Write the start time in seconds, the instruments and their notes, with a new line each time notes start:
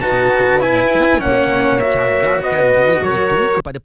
0.00 double bass D#4, cello F#4, horn B4, trumpet A5
0.60 cello E4, double bass E4, trumpet G#5
1.19 double bass A#3, cello C#4, horn C#5, trumpet F#5
1.80 cello F#4, trumpet E5
2.39 double bass B3, horn B4, trumpet D#5
3.02 double bass F#3, horn A#4, trumpet C#5